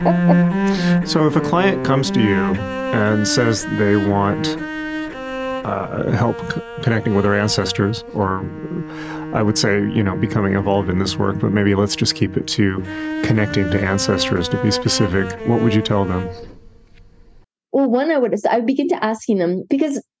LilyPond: \new Staff \with { instrumentName = "cello" } { \time 4/4 \tempo 4 = 117 f4 g8 f8 dis8 d8 c4 | g4 c'4 d'4 dis'4 | dis4 dis'4 c'4 ais4~ | ais1 |
dis1~ | dis1~ | dis4 dis'4 d'4 c'4 | b4 c'8 ais8 a4 ais4 | }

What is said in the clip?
so if a client comes to you and says they want uh, help c- connecting with their ancestors, or I would say, you know, becoming involved in this work, but maybe let's just keep it to connecting to ancestors to be specific. What would you tell them? Well, one, I would I would begin to asking them because,